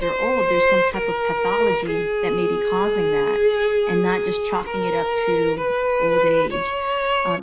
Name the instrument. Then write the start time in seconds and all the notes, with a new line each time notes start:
violin
0.00 C5
0.93 A#4
1.86 G#4
4.65 A#4
5.57 B4
6.50 C#5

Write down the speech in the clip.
they're old. There's some type of pathology that may be causing that, and not just chalking it up to old age. Um,